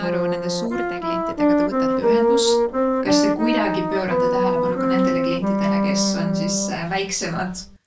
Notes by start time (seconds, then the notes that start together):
0.00 F3
0.70 F4
1.00 E4
1.37 D4
1.70 C4
2.01 A#3
2.72 C4
3.04 D4
3.37 D#4
4.08 B3
4.74 C4
5.41 G3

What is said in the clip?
aru, nende suurte klientidega te võtate ühendust kas te kuidagi pöörate tähelepanu ka nendele klientidele, kes on siis äh, väiksemad